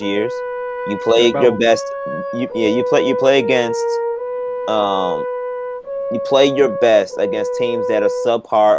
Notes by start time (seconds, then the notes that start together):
0.00 B4
1.65 C#5
2.50 B4
3.33 A#4
4.17 B4
5.83 C#5
7.09 B4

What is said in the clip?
years. You play your best. You yeah, you play you play against, um, you play your best against teams that are subpar